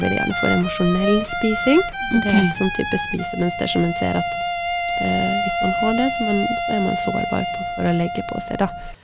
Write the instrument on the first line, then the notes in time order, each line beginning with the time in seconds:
violin
0.00 G5
0.30 F5
0.63 D#5
1.27 F5
1.92 G5
2.55 G#5
3.18 F5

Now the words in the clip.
vi det gjerne for emosjonell spising. Det er et sånn type spisemønster som en ser at uh, hvis man har det, så, man, så er man sårbar for, for å legge på seg, da.